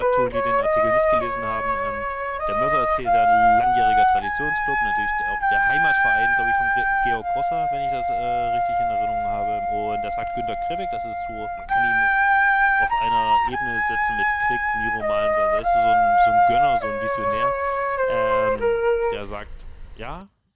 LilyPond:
\new Staff \with { instrumentName = "flute" } { \time 4/4 \tempo 4 = 100 b'8 cis''8 dis''4 cis''2 | dis''4 f''4 fis''4 gis''4~ | gis''4 g''2. | f''1~ |
f''2.~ f''8 g''8~ | g''4. ais''4 gis''4.~ | gis''4 dis''4 f''2 | cis''2 c''4 ais'4 | }